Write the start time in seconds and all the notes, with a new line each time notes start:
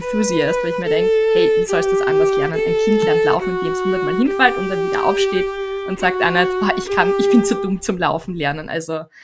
0.00 B4
0.84 A4
1.68 G4
2.53 A4
3.39 F#4
4.25 G4
6.00 F#4
6.86 G4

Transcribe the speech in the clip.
Enthusiast, weil ich mir denke, hey, wie sollst du das anders lernen? Ein Kind lernt laufen, dem es hundertmal hinfällt und dann wieder aufsteht und sagt einer, boah, ich kann, ich bin zu dumm zum Laufen lernen. Also